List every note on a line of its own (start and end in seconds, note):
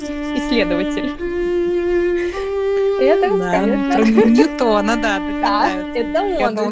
0.00 1.18 D4
1.18 2.32 F4
2.32 3.50 G4
3.52 4.11 C#4
4.13 6.48 D4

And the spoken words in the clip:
исследователь? Это, да, конечно... Про Ньютона, да, догадаются. Да, это он.